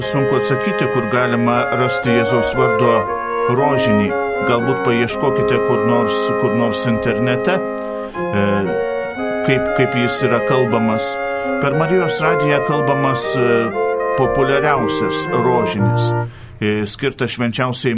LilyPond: <<
  \new Staff \with { instrumentName = "trumpet" } { \time 4/4 \tempo 4 = 118 dis''2. f''4 | fis''4 f''8 dis''8 cis''4 dis''4 | f''4 fis''4 dis''2~ | dis''1 |
gis''4 fis''2 f''4 | dis''4 f''2 fis''4 | f''8 dis''8 d''4 dis''4 f''8 dis''8 | d''4 c''2 ais'4 | }
  \new Staff \with { instrumentName = "horn" } { \time 4/4 c''2. cis''8 c''8 | cis''4 c''4 ais'4 gis'4~ | gis'4 ais'4 gis'2~ | gis'1 |
c''4 cis''4 dis''4. cis''8 | c''4 cis''2. | c''4 ais'2 c''4~ | c''8 ais'4. a'4 f'4 | }
  \new Staff \with { instrumentName = "trombone" } { \time 4/4 gis'1 | cis'8 dis'8 f'2 dis'4 | cis'8 c'8 cis'4 c'2~ | c'1 |
f'4 ais'4 gis'2~ | gis'2. ais'4 | f'2 g'4 f'4~ | f'8 g'16 gis'16 g'4 f'8 dis'8 d'4 | }
  \new Staff \with { instrumentName = "tuba" } { \time 4/4 gis2. cis'4 | ais4 a4 ais4 c'4 | cis'4 fis4 gis2~ | gis1 |
f4 ais4 c'4 cis'4 | gis4 cis'4. c'8 ais4 | a4 ais4 g4 a4 | ais4 dis4 f4 ais,4 | }
>>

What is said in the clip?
sunku atsakyti, kur galima rasti Jėzaus vardo rožinį. Galbūt paieškokite kur nors, kur nors internete, e, kaip, kaip jis yra kalbamas. Per Marijos radiją kalbamas e, populiariausias rožinis E, skirtą švenčiausiai